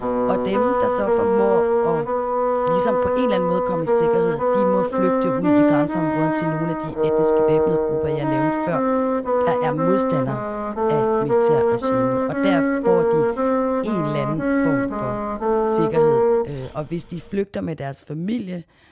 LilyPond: \new Staff \with { instrumentName = "bassoon" } { \time 4/4 \tempo 4 = 117 b,4 b4 ais2 | b2.~ b8 ais8~ | ais8 b4 c'4 d'4 dis'8~ | dis'4. dis2~ dis8 |
dis'4 c'4 b4 c'4 | gis4 a4 ais4 c'4 | cis'4 ais4 c'4 gis4 | cis'4 gis4 a4 ais4 | }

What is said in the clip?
Og dem, der så formår at ligesom på en eller anden måde komme i sikkerhed, de må flygte ud i grænseområdet til nogle af de etniske væbnede grupper, jeg nævnte før, der er modstandere af militærregimet. Og der får de en eller anden form for sikkerhed. Øh, og hvis de flygter med deres familie,